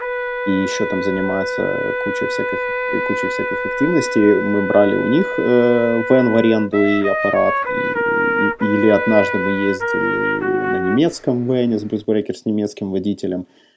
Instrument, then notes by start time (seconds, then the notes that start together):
trumpet
0.00 B4
6.72 E5
7.03 D#5
7.34 C#5
7.65 B4
7.94 A#4
8.60 B4
9.80 A#4
10.40 F#4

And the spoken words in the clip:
и еще там занимаются кучей всяких, кучей всяких активностей. Мы брали у них э, вен в аренду и аппарат, и, и, или однажды мы ездили на немецком вене с Брюсбрекер с немецким водителем.